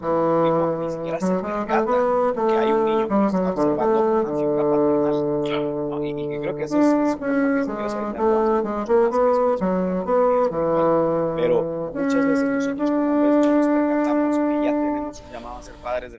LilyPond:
\new Staff \with { instrumentName = "bassoon" } { \time 4/4 \tempo 4 = 127 e2~ e8 fis8 gis8 a8 | b4 a4. g8 fis8 d8 | a4 d2.~ | d2~ d16 d'4 cis'8.~ |
cis'16 gis4 a4 gis8 ais8 b8.~ | b16 fis4 b4 e4.~ e16~ | e4~ e16 cis'4.~ cis'16 d'4~ | d'1 | }